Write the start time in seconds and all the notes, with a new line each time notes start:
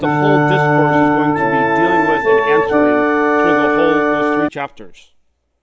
0.00 D3 D4 A4 F#5
0.91 D4
1.34 C#4 E4 A5
2.22 A3 A4 C#5
2.69 D4 D5 F#5